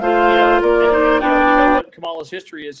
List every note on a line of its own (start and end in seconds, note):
0.00 0.61 A3
0.00 0.90 F4
0.00 0.61 C5
0.00 0.61 F5
0.61 1.22 A#3
0.61 0.92 A#4
0.61 1.20 D5
0.90 1.19 D#4
0.90 1.21 C5
1.19 1.81 B3
1.19 1.80 D4
1.19 1.81 D5
1.19 1.80 G5